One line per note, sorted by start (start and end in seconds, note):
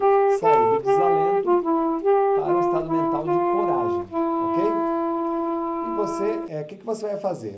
0.00 0.39 G4
0.41 0.82 A4
0.82 1.42 G4
1.42 1.62 F4
1.62 2.02 E4
2.02 2.42 G4
2.42 2.83 F4
2.84 3.22 E4
3.22 4.04 F4
4.07 6.48 E4